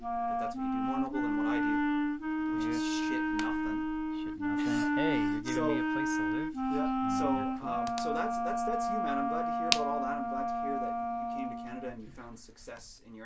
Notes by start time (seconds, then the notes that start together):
0.00 A#3
0.53 C4
1.10 D4
2.18 D#4
4.37 D4
5.42 D#4
6.52 C4
7.61 A#3